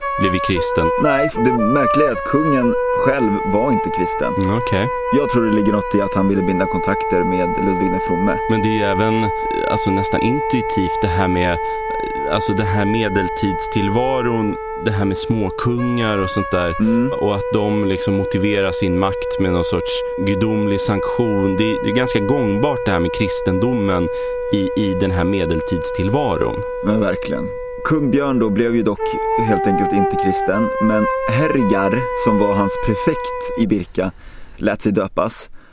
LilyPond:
\new Staff \with { instrumentName = "flute" } { \time 4/4 \tempo 4 = 57 cis''8 b'8 e''16 a'16 d''8 cis''8 b'8 a'4 | b'2 a'2~ | a'1~ | a'2. cis''4 |
b'1~ | b'1~ | b'2.~ b'8 a'8 | g'4 c''4 b'2 | }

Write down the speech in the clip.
blivit kristen? Nej, det märkliga är att kungen själv var inte kristen. Mm, Okej. Jag tror det ligger något i att han ville binda kontakter med Ludvig den fromme. Men det är ju även eh, alltså, nästan intuitivt det här med eh, alltså, det här medeltidstillvaron, det här med småkungar och sånt där. Mm. Och att de liksom motiverar sin makt med någon sorts gudomlig sanktion. Det, det är ganska gångbart det här med kristendomen i, i den här medeltidstillvaron. Men verkligen. Kung Björn då blev ju dock helt enkelt inte kristen, men Herrigar, som var hans prefekt i Birka, lät sig döpas.